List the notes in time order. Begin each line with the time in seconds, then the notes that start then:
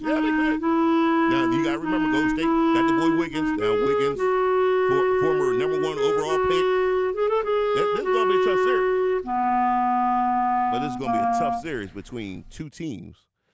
0.00 D#4
0.59 E4
1.81 D#4
2.38 E4
3.29 D#4
3.57 G#4
4.16 F#4
5.93 G#4
6.25 F#4
7.13 G#4
7.28 A4
7.43 G#4
8.01 F#4
9.23 B3
11.02 A#3